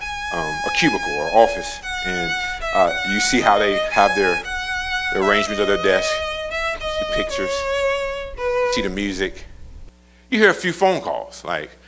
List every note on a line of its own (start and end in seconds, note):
0.00 1.82 G#5
1.82 2.60 F#5
2.60 2.86 E5
2.87 3.39 F#5
3.39 3.90 D#5
3.90 4.42 G#5
4.44 5.22 F#5
5.22 5.46 E5
5.46 6.50 D#5
6.50 6.76 E5
6.80 7.29 D#5
7.29 8.34 C#5
8.37 8.89 B4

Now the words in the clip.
um, a cubicle or office, and uh, you see how they have their, their arrangements of their desk. You see pictures. You see the music. You hear a few phone calls like,